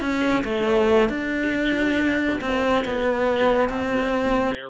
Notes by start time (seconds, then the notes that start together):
0.00 C#4
0.44 A3
1.09 D4
2.40 C4
2.84 B3
3.69 C4